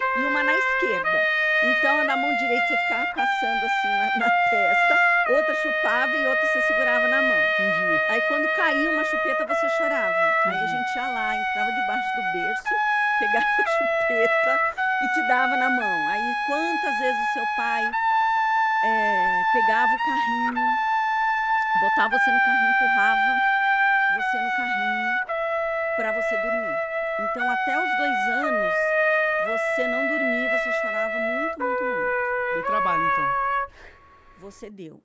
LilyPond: \new Staff \with { instrumentName = "trumpet" } { \time 4/4 \tempo 4 = 57 c''4 dis''4 f''4 g''4 | f''4 dis''2.~ | dis''4 e''4 fis''2 | gis''4 e''4 fis''4 gis''4~ |
gis''4 a''2 ais''8 a''8~ | a''4 g''2 fis''4 | e''2 fis''4 dis''4 | e''2 b'4 cis''4 | }